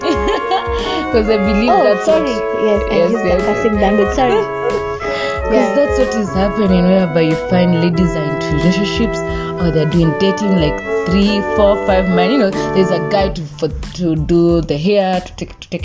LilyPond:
<<
  \new Staff \with { instrumentName = "trumpet" } { \time 4/4 \tempo 4 = 144 cis''2 fis''4 f''4 | dis''4 cis''2~ cis''8 dis''8 | e''4 dis''4 cis''2 | e''4 dis''2 cis''4 |
fis''2. e''4~ | e''2. b'4 | d''4 e''2 d''4 | e''2 d''2 | }
  \new Staff \with { instrumentName = "horn" } { \time 4/4 gis'4 ais'4. c''8 cis''4 | c''4 cis''2.~ | cis''4 c''4 gis'2 | cis''2 c''4 gis'4 |
cis''4 b'4. a'8 g'4~ | g'1 | a'4 b'4 a'8 g'8 fis'4 | b'4 a'8 g'8 fis'2 | }
  \new Staff \with { instrumentName = "trombone" } { \time 4/4 f'2 fis'4 gis'4~ | gis'8 fis'8 e'2~ e'8 fis'8 | gis'4. fis'8 e'2 | gis'4 a'4 gis'8 fis'8 e'4~ |
e'2 dis'4 e'4~ | e'1 | d'2 cis'4 d'4~ | d'4 cis'4 a2 | }
  \new Staff \with { instrumentName = "tuba" } { \time 4/4 cis'4 ais4 dis'4 cis'4 | gis4 a2. | gis8 fis8 gis4 cis2 | cis'4 fis4 gis4 cis4 |
ais4 b4 b,4 e4~ | e1 | fis4 g4 a4 b8 a8 | g4 a4 d2 | }
>>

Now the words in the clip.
Because I believe oh that's sorry. Yes i Yes, used yes, the cussing language. Sorry. Because yeah. that's what is happening whereby you find ladies are into relationships or they're doing dating like three, four, five men. You know, there's a guy to for, to do the hair, to take to take